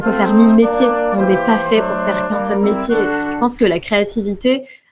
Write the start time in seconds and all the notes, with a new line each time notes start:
0.00 A3 C4 F4 C5
0.27 D#4
0.60 A#3 D4 D5
1.16 E3 G4 C5
1.73 F#3 A3 D4
2.29 G3 A#3 A#4
2.60 C4 E4
2.88 D3 D4 F#4 A4